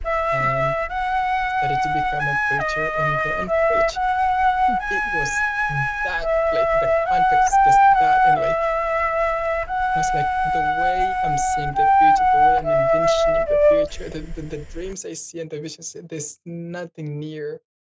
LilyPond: \new Staff \with { instrumentName = "flute" } { \time 4/4 \tempo 4 = 138 e''2 fis''2~ | fis''4 gis''4 dis''2 | e''4 fis''2 gis''4~ | gis''2~ gis''16 e''4.~ e''16~ |
e''16 fis''4 g''4 fis''4 e''8.~ | e''2~ e''16 fis''4.~ fis''16~ | fis''2. g''4 | fis''4 e''2 d''4 | }